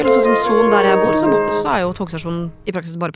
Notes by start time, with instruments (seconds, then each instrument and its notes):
0.00 tuba A3, trombone C4, horn C5, trumpet F5
0.23 trombone F4, trumpet D#5
0.41 tuba A#3, horn A#4, trumpet C#5
0.65 tuba G#3
0.84 tuba G3, trombone D#4
1.05 tuba D#3
1.23 tuba G#3, horn G#4, trumpet C5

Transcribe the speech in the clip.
Eller sånn som Son, der jeg bor, så, så er jo togstasjonen i praksis bare